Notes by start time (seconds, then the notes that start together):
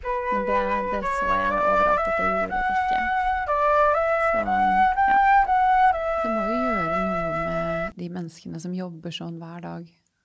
0.03 B4
1.01 C#5
1.50 D5
1.97 E5
2.49 F#5
3.47 D5
3.94 E5
4.44 F#5
4.95 G5
5.46 F#5
5.92 E5